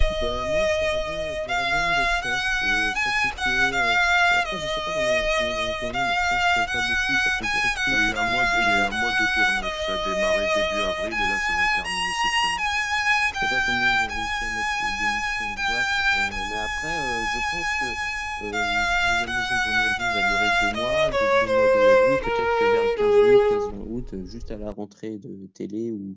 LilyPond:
\new Staff \with { instrumentName = "violin" } { \time 4/4 \tempo 4 = 81 dis''2 f''4 fis''4 | gis''8 fis''8 f''4 dis''2 | f''4 fis''4 gis''8 fis''8 f''4 | fis''4 dis''2 gis''4 |
ais''4 gis''4 g''4 gis''4~ | gis''4 g''4 gis''2~ | gis''4 f''4 fis''4 f''4 | dis''8 cis''8 c''4 ais'4 gis'4 | }